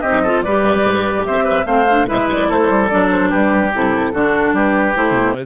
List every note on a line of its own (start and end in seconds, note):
0.00 0.44 C4
0.00 0.25 D#4
0.00 0.21 G4
0.00 0.41 D#5
0.23 0.46 F4
0.23 0.43 A4
0.42 1.26 G3
0.42 1.65 G4
0.42 1.26 B4
0.42 1.24 D5
1.25 1.65 C4
1.25 1.44 C5
1.25 1.66 E5
1.44 1.65 B4
1.65 2.06 A3
1.65 1.85 C4
1.65 2.07 C5
1.65 2.07 F5
1.90 2.06 D4
2.06 2.49 G#3
2.06 2.89 E4
2.06 2.48 B4
2.06 2.29 E5
2.31 2.50 D5
2.48 2.69 A3
2.48 3.29 A4
2.48 2.87 C5
2.69 2.90 G3
2.87 3.33 F#3
2.87 3.72 D4
2.87 3.08 D5
3.11 3.30 C5
3.29 3.74 G3
3.29 4.11 G4
3.29 3.71 B4
3.73 4.14 C3
3.73 4.14 E4
3.73 4.56 A4
4.13 4.52 D3
4.13 4.94 D4
4.13 4.54 F#4
4.52 4.93 G3
4.52 5.35 G4
4.52 4.96 B4
4.94 5.35 A3
4.94 5.35 E4
4.94 5.35 C5